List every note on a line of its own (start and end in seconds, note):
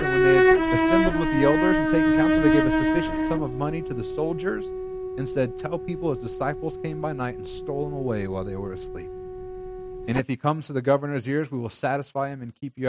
0.00 0.56 F#4
0.56 1.10 E4
1.10 3.37 D#4
3.37 10.16 F#4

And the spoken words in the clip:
And when they had assembled with the elders and taken counsel, they gave a sufficient sum of money to the soldiers and said, Tell people his disciples came by night and stole him away while they were asleep. And if he comes to the governor's ears, we will satisfy him and keep you